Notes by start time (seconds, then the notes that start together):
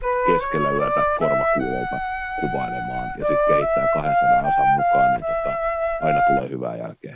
0.01 B4
0.39 C#5
0.79 D5
1.20 E5
1.59 F#5
3.20 D5
3.60 E5
4.02 F5
4.43 G5
4.78 F5
5.21 E5
6.00 F5